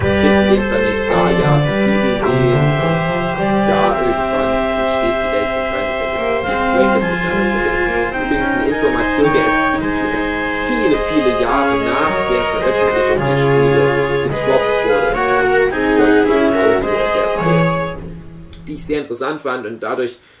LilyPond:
<<
  \new Staff \with { instrumentName = "clarinet" } { \time 4/4 \tempo 4 = 107 d''4 c''4 d''2 | e''2 d''4 e''4~ | e''2.~ e''8 f''8~ | f''8 gis''2 g''4 gis''8~ |
gis''8 g''4 gis''2 dis''8~ | dis''8 f''8 dis''2~ dis''8 cis''8~ | cis''4. dis''4 f''8 fis''4 | gis''8 fis''8 e''4 dis''4 cis''4 | }
  \new Staff \with { instrumentName = "viola" } { \time 4/4 b'4 c''2 b'4 | c''2~ c''8 b'8 c''4~ | c''1~ | c''2.~ c''8 ais'8 |
c''8 cis''4 c''2~ c''8~ | c''8 cis''2 c''4 gis'8~ | gis'4. b'4. cis''8 ais'8 | gis'4. ais'8 c''4 cis''4 | }
  \new Staff \with { instrumentName = "cello" } { \time 4/4 g'4 a'2 g'4~ | g'1~ | g'2.~ g'8 c'8~ | c'8 f'2 dis'4.~ |
dis'2.~ dis'8 gis'8~ | gis'4. ais'4 gis'8 fis'8 f'8~ | f'4. gis'4. fis'4 | dis'4 e'8 fis'8 gis'2 | }
  \new Staff \with { instrumentName = "double bass" } { \time 4/4 g2 f8 d8 g4 | c8 d8 e8 f8 g4 c'4~ | c'2. ais8 gis8 | g8 f8 g8 gis8 ais8 c'8 cis'8 dis'8~ |
dis'8 dis4 gis2~ gis8~ | gis8 cis'4 fis4 gis4 cis8~ | cis4. gis4. ais4 | c'4 cis'4 gis4 e4 | }
>>